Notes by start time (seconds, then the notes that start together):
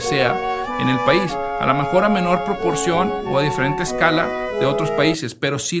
0.00 A#3 F#4 C#5 F#5
0.63 B3 B4 D5 G#5
1.26 C#4 G#4 C#5 F5
2.57 A3 C#4 F#5
2.93 G#3
3.20 F#3 F#4 A5
3.86 B3 B4 D#5
4.49 G#3 G#4 E5
4.83 A#4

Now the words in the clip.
sea en el país. A lo mejor a menor proporción o a diferente escala de otros países, pero sí